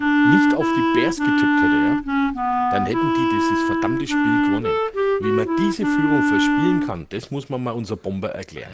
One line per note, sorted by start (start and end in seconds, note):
0.00 0.57 D4
0.57 1.15 E4
1.16 2.03 D4
2.03 2.32 C#4
2.33 2.90 B3
2.90 4.05 E4
4.06 4.61 D4
4.61 4.90 A4
4.94 5.20 G4
5.20 5.44 F#4
5.44 5.73 E4
5.80 6.90 D4